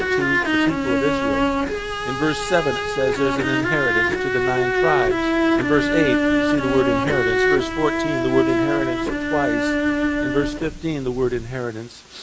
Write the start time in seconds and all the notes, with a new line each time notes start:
0.00 F#4
0.21 F4
0.45 D#4
0.69 C#4
1.67 G#4
3.15 C#4
3.42 D#4
3.63 F4
4.14 F#4
5.10 E4
5.61 D4
6.58 C#4
7.10 F#4
7.58 E4
9.09 D4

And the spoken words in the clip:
to the people of Israel. In verse 7, it says there's an inheritance to the nine tribes. In verse 8, you see the word inheritance. Verse 14, the word inheritance twice. In verse 15, the word inheritance.